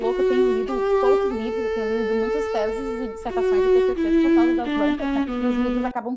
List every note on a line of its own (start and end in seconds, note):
0.01 0.67 F#4
0.67 1.30 G4
1.30 3.28 A4
3.29 3.95 F#4
3.96 4.62 E4
4.65 4.98 D4
4.99 5.27 C#4
5.27 5.91 B3